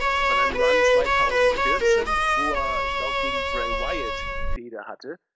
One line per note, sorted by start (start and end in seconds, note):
0.00 0.50 C#5
0.54 1.04 B4
1.05 1.30 C#5
1.30 1.55 B4
1.57 1.80 C#5
1.80 2.05 A#4
2.06 2.54 D#5
2.54 4.56 C#5